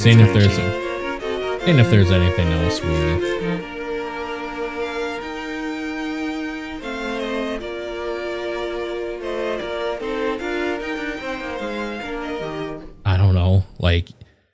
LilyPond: <<
  \new Staff \with { instrumentName = "violin" } { \time 4/4 \tempo 4 = 150 ais'4 f''4 cis''4 dis''4 | f''4 cis''4 dis''4 cis''4 | c''8 ais'2.~ ais'8 | f''4 g''2.~ |
g''4 f''4 dis''4 d''4~ | d''2. dis''4 | d''4 c''4 f''4 g''4~ | g''4 f''4. dis''4. | }
  \new Staff \with { instrumentName = "violin" } { \time 4/4 f'4 c''4. ais'8 a'8 ais'8 | c''4 ais'4. a'8 ais'4 | a'4 ais'2.~ | ais'1~ |
ais'4 c''2 ais'4~ | ais'2. c''4 | ais'4 a'4 ais'2 | c''2 ais'2 | }
  \new Staff \with { instrumentName = "viola" } { \time 4/4 cis'4 f'2 fis'4 | f'2 dis'4 f'4~ | f'8 dis'8 d'2.~ | d'4 dis'2.~ |
dis'4 c'2 f'4~ | f'1~ | f'4 dis'4 f'4 dis'4~ | dis'2 d'4 g'4 | }
  \new Staff \with { instrumentName = "cello" } { \time 4/4 ais4 a4 ais8 cis'8 c'8 ais8 | a8 f8 ais4 c'4 cis'8 dis'8 | f'8 f8 ais2.~ | ais4 dis'2.~ |
dis'4 a2 ais4~ | ais2. a4 | ais4 c'4 d'4 dis'8 d'8 | c'8 ais8 gis4 ais4 dis4 | }
>>